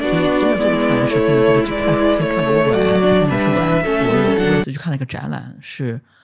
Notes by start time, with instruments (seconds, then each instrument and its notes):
0.00 cello B3, viola D4, violin F#4 D5
0.55 cello G#3, viola B3, violin E4
1.09 cello A3, viola A3, violin C#5
1.65 viola E3, cello G#3, violin D5
2.18 cello A3, viola A3, violin C#5
2.71 cello F#3, violin F#4 D5
3.01 viola D4
3.29 cello G3, violin B4 E5
3.56 cello E3
3.83 cello A3, viola C#4, violin A4
4.09 cello G3, viola B3
4.25 viola C#4
4.37 cello F#3, viola D4, violin F#5